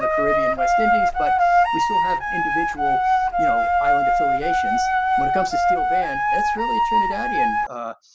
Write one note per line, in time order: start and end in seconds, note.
0.00 0.55 D#5
0.57 1.11 F5
1.13 1.39 F#5
1.39 1.64 F5
1.64 2.19 A#5
2.19 2.74 G#5
2.76 3.30 F#5
3.31 4.40 F5
4.40 5.49 F#5
5.50 5.75 F5
5.75 6.01 F#5
6.01 6.56 G#5
6.57 7.11 A#5
7.11 7.66 G#5